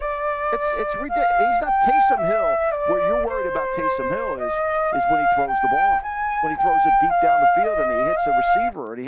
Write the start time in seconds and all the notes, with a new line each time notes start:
0.00 D5
1.08 F5
1.65 G5
2.17 E5
2.71 D5
3.29 C5
4.38 D#5
4.92 F5
5.47 G5
6.02 G#5
6.57 G5
7.10 F5
7.64 D#5
8.16 F5